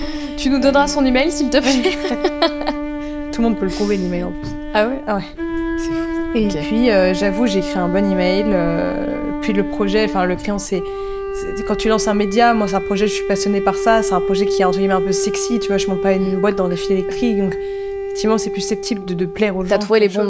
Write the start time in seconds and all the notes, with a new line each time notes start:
0.00 D4
5.37 E4
6.41 D4
10.71 G4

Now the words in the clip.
Tu nous donneras son email, s'il te plaît. Tout le monde peut le trouver l'email en plus. ah ouais Ah ouais. C'est fou. Et puis, euh, j'avoue, j'ai écrit un bon email. euh, puis le projet, enfin le client, c'est c'est- quand tu lances un média, moi c'est un projet, je suis passionnée par ça. C'est un projet qui est entre guillemets un peu sexy. Tu vois, je monte pas une boîte dans des fils électriques, donc effectivement, c'est plus susceptible de, de plaire aux gens. T'as trouvé les bons chose.